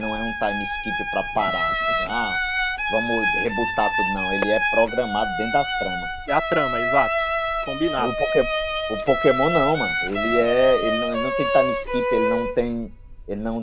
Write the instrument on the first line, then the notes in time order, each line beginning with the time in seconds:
violin
0.00 G#5
1.38 E5
2.08 F#5
2.77 G#5
3.48 A5
4.16 G#5
4.88 F#5
6.27 E5
7.65 D#5
9.06 E5
9.74 F#5
10.14 E5
10.44 D#5
11.13 C#5
11.86 B4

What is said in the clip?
não é um time skip para parar, assim. Ah, vamos rebutar tudo. Não, ele é programado dentro da trama. É a trama, exato. O, Combinado. Poké- o Pokémon não, mano. Ele é, ele não, ele não tem time skip, ele não tem, ele não